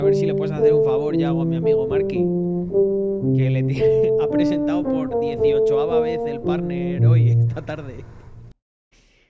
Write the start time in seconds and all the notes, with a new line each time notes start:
0.00 G3
0.57 A3
1.09 E3
1.62 A3
1.89 G3
2.13 F3
2.72 G3
3.21 C3
3.78 A3
4.30 D4
4.84 C4
5.10 A#3
5.38 A3
5.89 A#3
6.44 F3
6.97 A#2